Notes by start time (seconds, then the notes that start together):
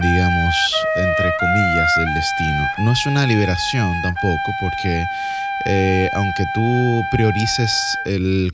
0.00 G5
0.72 D#5
1.39 F5
2.05 G5
2.75 G#5
4.15 G5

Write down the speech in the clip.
digamos, entre comillas, del destino. No es una liberación tampoco, porque eh, aunque tú priorices el